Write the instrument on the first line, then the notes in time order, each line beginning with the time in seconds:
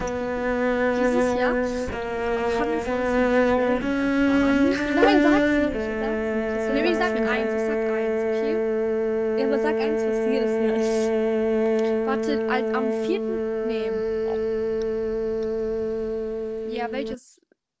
cello
0.00 B3
1.91 A#3
2.86 B3
3.81 C#4
4.76 D4
5.73 A3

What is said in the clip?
die, dieses Jahr haben wir von unseren Quellen erfahren. Nein, sag's nicht. Sag's nicht. Es Nee, ich sag Überraschung eins, sein. ich sag eins, okay? Ja, aber sag eins, was jedes Jahr ist. Warte, als, am vierten. Nee. Ja, welches?